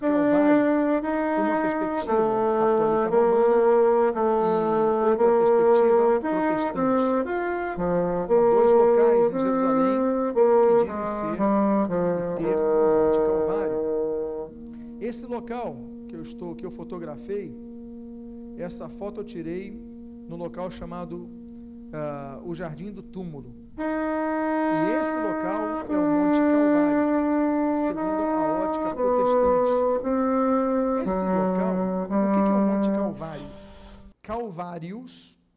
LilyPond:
\new Staff \with { instrumentName = "bassoon" } { \time 4/4 \tempo 4 = 58 d'4 dis'4 a4 ais4 | a4 ais4 dis'8 c'8 f'8 f8 | ais4 c'4 ais8 gis8 g8 f8 | dis2 ais2~ |
ais1~ | ais2. dis'4~ | dis'4 d'2 dis'4 | b4 c'4 fis4 g4 | }